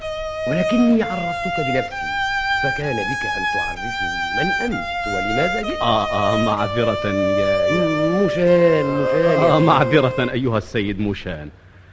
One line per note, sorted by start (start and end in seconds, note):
0.00 0.94 D#5
0.99 1.90 F5
1.90 2.83 G5
2.83 3.76 G#5
3.76 4.70 G5
4.71 5.62 F5
5.62 6.56 D#5
6.56 8.44 D5
8.46 10.33 C5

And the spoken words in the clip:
ولكني عرفتك بنفسي. فكان بك أن تعرفني. من أنت ولماذا جئت؟ آه آه معذرة يا, يا. مشان مشان آه معذرة أيها السيد مشان